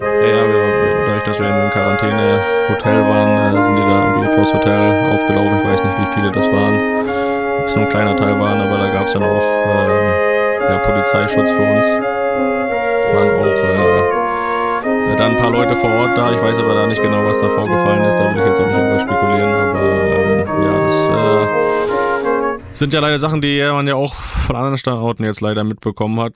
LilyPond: <<
  \new Staff \with { instrumentName = "trumpet" } { \time 4/4 \tempo 4 = 85 dis''2 f''4 g''4 | gis''4 f''4 g''2~ | g''4 dis''4 f''2 | g''4 gis''4 dis''4 f''4 |
dis''4 f''2 dis''4 | cis''4 dis''4 f''4 dis''4~ | dis''4 gis''4 fis''4 f''4 | dis''4 cis''4 c''4 ais'8 c''16 cis''16 | }
  \new Staff \with { instrumentName = "horn" } { \time 4/4 c''2 cis''2 | c''4 ais'2.~ | ais'4 gis'2. | ais'4 c''2 cis''4 |
dis''4 cis''2~ cis''8 c''8 | ais'4 gis'8 fis'8 f'4 ais'4 | gis'8 ais'8 c''4 ais'4 gis'4 | ais'4 g'4 gis'2 | }
  \new Staff \with { instrumentName = "trombone" } { \time 4/4 gis'2. ais'4 | dis'4 f'4 dis'2 | cis'4 dis'4 cis'2~ | cis'4 dis'4 gis'2~ |
gis'2 ais'4. f'8~ | f'4 dis'4 cis'2 | c'4 f'8 dis'8 cis'8 dis'8 f'8 cis'8~ | cis'8 ais8 dis'2 f'8 cis'8 | }
  \new Staff \with { instrumentName = "tuba" } { \time 4/4 gis2 cis'4 ais4 | c'4 d'4 dis'2 | ais4 c'4 cis'4. c'8 | ais4 gis2 cis'4 |
c'4 cis'8 c'8 ais8 gis8 g8 a8 | ais4 c'4 cis'4 fis4 | gis4 f4 ais8 c'8 cis'4 | g4 dis4 gis8 ais8 cis'8 ais8 | }
>>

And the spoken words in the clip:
Ja, ja, wir, wir, dadurch, dass wir in einem Quarantäne-Hotel waren, äh, sind die da irgendwie vors Hotel aufgelaufen. Ich weiß nicht, wie viele das waren, ob es nur ein kleiner Teil waren, aber da gab es dann auch ähm, ja, Polizeischutz für uns. Waren auch äh, dann ein paar Leute vor Ort da. Ich weiß aber da nicht genau, was da vorgefallen ist. Da will ich jetzt auch nicht irgendwas spekulieren, aber ähm, ja, das äh, sind ja leider Sachen, die man ja auch von anderen Standorten jetzt leider mitbekommen hat